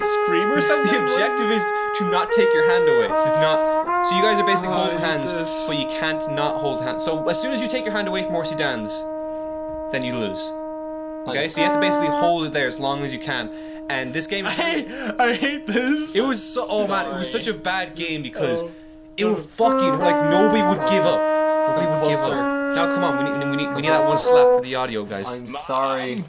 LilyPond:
\new Staff \with { instrumentName = "trombone" } { \time 4/4 \tempo 4 = 78 gis'2. ais'4 | dis'4 f'4 dis'2~ | dis'1~ | dis'2. d'4 |
dis'1~ | dis'1~ | dis'4. c'8 d'4 dis'4~ | dis'4 cis'2 dis'8 b8 | }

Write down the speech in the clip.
scream or something? the objective is to not take your hand away. To not. So you guys are basically Oh, holding hands, this. but you can't not hold hands. So as soon as you take your hand away from Horsey Dan's, then you lose. Okay, Nice. so you have to basically hold it there as long as you can. And this game, I hate, I hate this. it was so. Oh man, it was such a bad game because Oh. it was fucking like nobody would give up. Nobody Come would give closer. up. Now come on, we need we need we need that closer. one slap for the audio, guys. I'm sorry,